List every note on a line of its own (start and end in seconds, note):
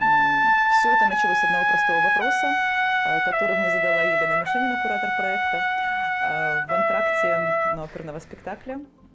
0.00 1.10 A5
1.10 2.21 G#5
2.21 3.32 F#5
3.32 4.43 E5
4.45 6.67 F#5
6.68 7.79 E5